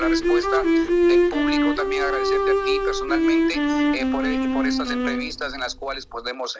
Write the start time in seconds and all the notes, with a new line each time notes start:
0.00 E4
0.22 F4
0.42 G4
0.64 E4
0.88 F4
1.33 D4
1.76 G4
3.08 E4
3.54 D4
3.97 C4
4.85 B3